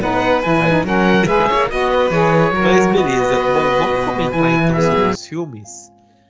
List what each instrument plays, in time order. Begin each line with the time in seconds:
0.00 cello B3, saxophone D#4, violin B4, oboe F#5
0.42 cello E3, saxophone E4, oboe G#5
0.68 saxophone D#4
0.83 cello F#3, saxophone C#4, violin A#4, oboe F#5
1.26 cello G#3, saxophone G#4, violin B4, oboe E5
1.47 cello A#3, violin C#5
1.69 cello B3, saxophone F#4, oboe D#5, violin D#5
1.89 violin B4
2.10 cello E3, saxophone G#4, oboe C#5
2.51 cello F#3, saxophone F#4, violin A#4
2.95 cello B3, violin B4, oboe D#5
3.90 cello B2
4.31 cello E3, saxophone E4, oboe G#5
4.72 saxophone B3, violin G#4, oboe E5
4.96 cello F#3